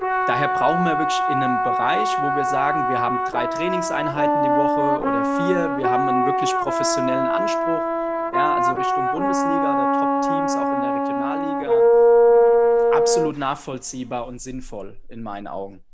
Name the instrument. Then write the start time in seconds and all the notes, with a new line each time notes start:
trombone
0.00 F#4
3.33 E4
4.16 D4
5.02 C#4
5.83 F#4
6.66 E4
8.33 F4
8.75 F#4
9.17 C#4
11.66 A#3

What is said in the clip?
daher brauchen wir wirklich in einem Bereich, wo wir sagen, wir haben drei Trainingseinheiten die Woche oder vier, wir haben einen wirklich professionellen Anspruch, ja, also Richtung Bundesliga oder Top-Teams, auch in der Regionalliga absolut nachvollziehbar und sinnvoll in meinen Augen.